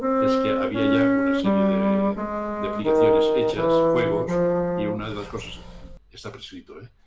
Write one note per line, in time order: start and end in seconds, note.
0.00 0.71 C4
0.73 1.43 C#4
1.43 2.13 G3
2.16 2.83 G#3
2.83 3.53 D#3
3.55 4.26 E3
4.27 4.97 F3